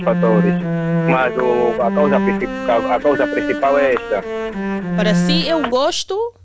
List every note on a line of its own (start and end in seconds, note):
0.00 0.60 F3
0.62 1.20 E3
1.20 1.80 A3
1.81 2.41 G3
2.41 3.01 C4
3.02 3.62 D4
3.62 3.92 C4
3.92 4.22 A#3
4.23 4.53 A3
4.53 4.82 G3
4.82 5.42 F3
5.42 5.71 A#3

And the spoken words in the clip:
fatores, mas o, a, causa, a causa principal é esta. Para si o gosto